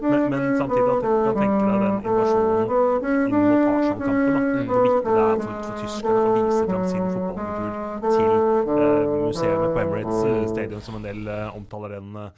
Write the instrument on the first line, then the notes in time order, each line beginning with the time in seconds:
bassoon
0.00 D4
0.31 C#4
0.68 B3
1.01 A3
1.33 G3
2.03 A3
2.67 B3
3.00 C#4
3.29 D4
3.98 C#4
4.67 B3
5.04 A3
5.36 G#3
6.02 A3
6.66 F#3
7.35 G#3
8.01 A3
8.65 D3
9.34 E3
10.01 A2